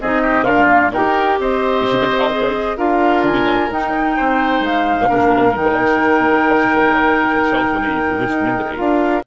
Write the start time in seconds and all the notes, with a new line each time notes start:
0.00 C4 D#4 G#4 D#5
0.22 G4
0.43 D4 F4 A#4 F5
0.67 A#3
0.92 D#4 G4 A#4 G5
1.38 C4 C5 D#5
2.31 G#4
2.77 D4 F4 A#4 F5
3.25 G#5
3.71 D#4 G5
4.16 C4 C5
4.60 G#3 F5
5.06 A#3 D4 A#4
5.54 D#3 D#4 G5
8.28 D#4
8.75 D4 F4 F5